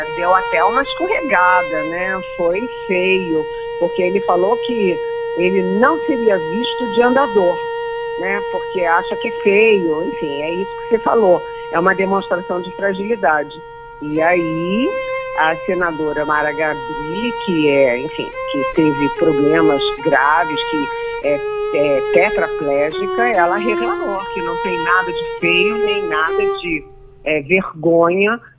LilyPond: \new Staff \with { instrumentName = "violin" } { \time 4/4 \tempo 4 = 72 ais'4 c''2 ais'4~ | ais'1~ | ais'1~ | ais'1~ |
ais'4 c''2 ais'4~ | ais'2 c''8 ais'8 gis'4 | ais'4. gis'2 fis'8 | f'4 ais'4. gis'4 g'8 | }